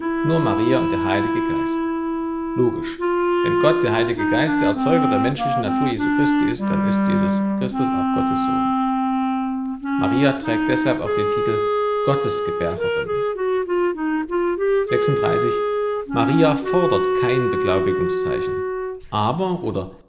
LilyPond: \new Staff \with { instrumentName = "clarinet" } { \time 4/4 \tempo 4 = 101 e'1~ | e'4 f'2 dis'8 d'8 | c'4 ais8 c'8 d'4 g4~ | g4 c'2.~ |
c'8 cis'4 dis'4 gis'4.~ | gis'4. ais'8 gis'8 fis'8 f'8 dis'8 | f'8 g'8 gis'2 cis'4 | fis'1 | }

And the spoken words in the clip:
Nur Maria und der Heilige Geist. Logisch. Wenn Gott, der Heilige Geist, der Erzeuger der menschlichen Natur Jesu Christi ist, dann ist Jesus Christus auch Gottes Sohn. Maria trägt deshalb auch den Titel Gottesgebärerin. 36. Maria fordert kein Beglaubigungszeichen, aber oder